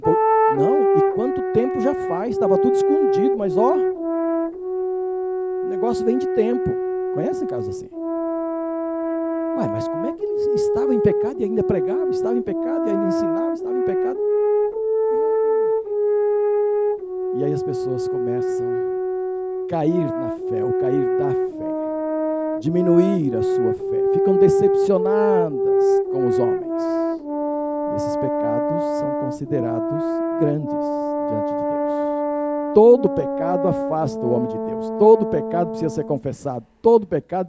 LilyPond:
\new Staff \with { instrumentName = "horn" } { \time 4/4 \tempo 4 = 53 a'8 g'8 fis'4 g'4 fis'8 e'8 | fis'2. e'4~ | e'4 gis'4 fis'4 e'4 | fis'8 gis'8 a'4 gis'4 fis'4~ |
fis'4. e'8 fis'4 dis'4 | e'8 fis'8 g'4 a'8 g'8 fis'8 e'8 | d'2 e'4 d'4~ | d'4 cis'4 a2 | }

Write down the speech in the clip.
pouco. Não, e quanto tempo já faz? Estava tudo escondido, mas ó. O negócio vem de tempo. Conhecem casos assim? Uai, mas como é que ele estava em pecado e ainda pregava? Estava em pecado e ainda ensinava? Estava em pecado? É. E aí as pessoas começam a cair na fé, ou cair da fé, diminuir a sua fé, ficam decepcionadas com os homens. E esses pecados são considerados grandes diante de Deus. Todo pecado afasta o homem de Deus. Todo pecado precisa ser confessado. Todo pecado